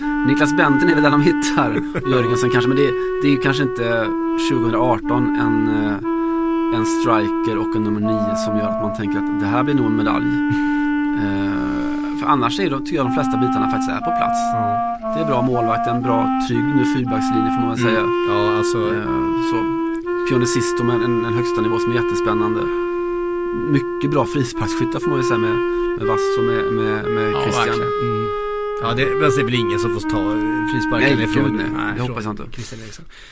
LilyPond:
\new Staff \with { instrumentName = "clarinet" } { \time 4/4 \tempo 4 = 60 d'2 fis'2 | e'4 d'4 e'2 | a4 d'2.~ | d'4 c'4 ais4 a8 ais8 |
c'8 d'8 c'8. f'4~ f'16 e'4 | f'1~ | f'8 e'8 f'4 g'4 gis'4~ | gis'4 g'8 f'8 dis'2 | }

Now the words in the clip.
Niklas Bentner är väl den de hittar, och Jörgensen kanske, men det, det är ju kanske inte 2018 en, eh, en striker och en nummer 9 som gör att man tänker att det här blir nog en medalj. Eh, för annars är det, tycker jag de flesta bitarna faktiskt är på plats. Ja. Det är bra målvakt, en bra trygg nu fyrbackslinje får man väl Mm. säga. Ja, alltså. Eh, så Pione Sisto med en, en högsta nivå som är jättespännande. Mycket bra frisparksskyttar får man ju säga med, med Vass och med, med, med Ja, Christian. Mm. Ja, det, men det är väl ingen som får ta frisparken Nej, ifrån, nej. ifrån Det hoppas jag inte. Christian Eriksson.